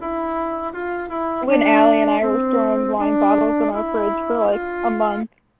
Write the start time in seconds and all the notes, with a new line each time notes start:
0.00 E4
0.73 F4
1.09 E4
1.48 D4
2.21 C4
2.98 D4
3.73 E4
4.51 F4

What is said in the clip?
when Allie and I were storing wine bottles in our fridge for like a month.